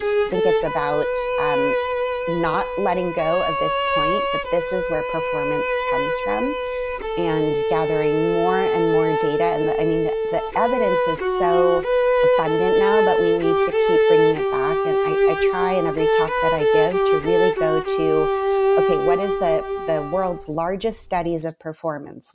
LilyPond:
\new Staff \with { instrumentName = "violin" } { \time 4/4 \tempo 4 = 94 gis'8 a'8 b'2.~ | b'4 cis''2 b'4~ | b'2. a'4~ | a'1~ |
a'8 b'4 fis'4 b'4 a'8~ | a'4 g'8 a'4 g'4.~ | g'4 a'8 b'8 a'8 g'8 a'8 fis'8 | g'1 | }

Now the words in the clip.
i think it's about um, not letting go of this point that this is where performance comes from and gathering more and more data. And the, I mean, the, the, evidence is so abundant now, but we need to keep bringing it back. And I, I try in every talk that I give to really go to, okay, what is the, the world's largest studies of performance?